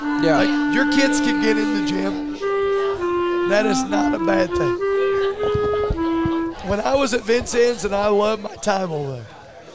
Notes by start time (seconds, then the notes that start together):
0.00 D4
2.38 G4
2.97 F4
3.56 C4
3.87 D4
4.15 E4
4.47 F4
4.77 G4
5.34 G#4
5.93 E4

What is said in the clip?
Yeah. Like your kids can get in the gym. That is not a bad thing." When I was at Vincennes, and I loved my time over